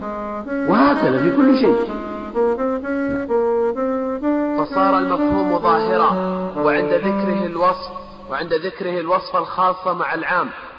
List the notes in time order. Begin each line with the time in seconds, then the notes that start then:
0.00 G#3
0.45 C#4
0.94 D#4
1.14 C#4
1.38 C4
1.63 A#3
1.87 G#3
2.33 A#3
2.56 C4
2.82 C#4
3.27 A#3
3.74 C4
4.20 D4
4.69 C#4
5.16 D4
5.60 A3
6.08 F#3
6.53 D3
7.01 G3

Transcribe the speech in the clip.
وهكذا في كل شيء. نعم. فصار المفهوم ظاهرا وعند ذكره الوصف وعند ذكره الوصف الخاص مع العام